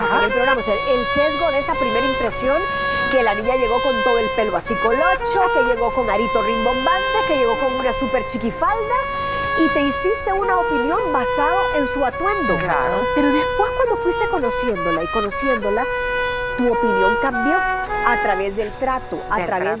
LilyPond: \new Staff \with { instrumentName = "oboe" } { \time 4/4 \tempo 4 = 104 ais'8 c''8 cis''2 c''4 | cis''2 c''2 | cis''8 c''8 ais'4 c''2~ | c''2. cis''4~ |
cis''2 ais'4 b'4~ | b'4 cis''4 b'2 | ais'4 b'8 cis''8 dis''8 cis''8 b'4~ | b'4 ais'4 fis'4 gis'4 | }